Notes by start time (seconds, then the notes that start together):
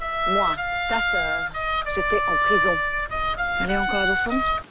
0.00 E5
0.57 F5
1.53 D#5
1.85 D5
3.09 D#5
3.37 F5
3.67 F#5
4.29 D#5